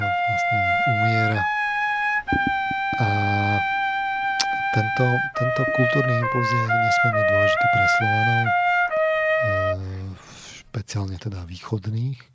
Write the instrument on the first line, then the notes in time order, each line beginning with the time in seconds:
trumpet
0.00 F5
1.34 G#5
2.26 G5
5.34 D#5
6.22 C5
6.68 F5
7.12 D#5
7.56 F5
8.00 G5
8.45 F5
8.90 D#5